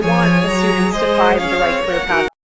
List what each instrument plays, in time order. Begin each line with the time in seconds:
0.00 cello F3, viola G#4, violin C#5 G#5
0.47 cello F#3, violin A#5
0.91 cello G#3, violin C5 D#5
1.36 cello C#4, violin C#5 F5
1.60 cello C4
1.83 cello A#3, viola A#4
1.89 violin F#5
2.07 cello D#4, viola F#4, violin A#4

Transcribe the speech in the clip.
want the students to find the right career path